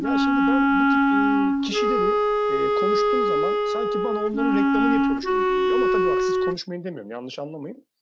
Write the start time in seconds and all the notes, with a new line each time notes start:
0.00 C#4
1.71 G#4
4.32 C#4
5.23 F#4